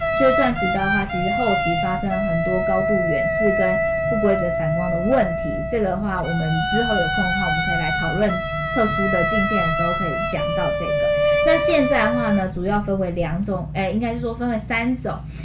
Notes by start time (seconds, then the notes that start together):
0.00 E5
0.55 F5
0.78 G5
1.08 F5
2.09 E5
6.22 F#5
8.28 E5
10.36 D5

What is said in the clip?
所以钻石刀的话，其实后期发生了很多高度远视跟不规则散光的问题。这个的话，我们之后有空的话，我们可以来讨论特殊的镜片的时候，可以讲到这个。那现在的话呢，主要分为两种，哎，应该是说分为三种。